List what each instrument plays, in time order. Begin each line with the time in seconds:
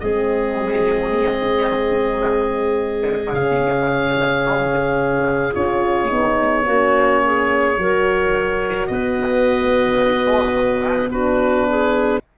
0.00 tuba G#3, horn C4, clarinet G#4, oboe D#5
3.31 tuba C#3, horn C#4, oboe F5
5.51 tuba C#4, horn F4, oboe C#5
6.07 tuba B3, horn D#4
6.66 tuba A#3, horn C#4, clarinet F#4
7.24 clarinet G#4
7.77 tuba F#3, horn F#4, clarinet A#4
8.86 tuba B3, clarinet B4, oboe D#5
11.10 horn D4, clarinet F#4, oboe B4
11.68 clarinet G#4